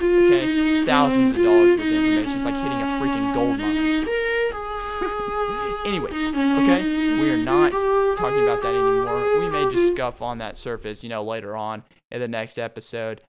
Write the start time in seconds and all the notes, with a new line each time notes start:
0.00 F4
0.40 D#4
0.86 C4
1.36 F4
1.77 D#4
2.24 C#4
3.58 D#4
4.06 A#4
4.52 G#4
6.11 D#4
6.33 C#4
6.77 D#4
7.49 F4
7.71 G4
8.16 G#4
8.61 G4
9.06 G#4
9.51 G4
9.74 F4